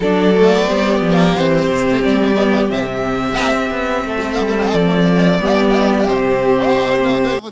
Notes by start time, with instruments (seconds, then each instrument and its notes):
0.00 cello F#3, viola D4, violin A4 D5
0.35 viola A3
0.67 cello G3, viola B3, violin G4
1.01 cello F3
1.34 cello E3, viola C4, violin C5
1.68 cello C3
2.03 cello G3, violin D5
2.36 viola B3
2.68 cello C3, viola C4, violin E5
3.39 cello C4
3.70 cello B3
4.04 cello A3, violin A4
4.38 cello G3
4.73 cello F3, violin D5
5.39 cello G3, viola B3, violin G4
6.05 cello C3, viola C4, violin C5